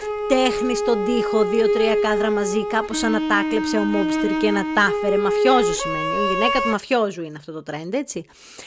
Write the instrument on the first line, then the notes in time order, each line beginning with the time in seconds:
violin
0.00 G#4
2.90 D#4
4.84 G#4
5.78 C#5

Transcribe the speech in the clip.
τέχνης στον τοίχο, δύο-τρία κάδρα μαζί, κάπως σαν να τα κλέψε ο μόμπστερ και να τα έφερε. Μαφιόζος σημαίνει, η γυναίκα του μαφιόζου είναι αυτό το trend, έτσι.